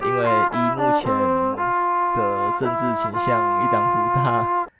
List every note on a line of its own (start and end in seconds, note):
0.00 0.25 G4
0.25 0.51 F4
0.52 0.77 E4
0.77 1.03 D4
1.05 1.57 C4
1.57 2.61 F4
2.63 3.13 E4
3.13 4.68 F4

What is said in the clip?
因为以目前。的政治倾向一党独大，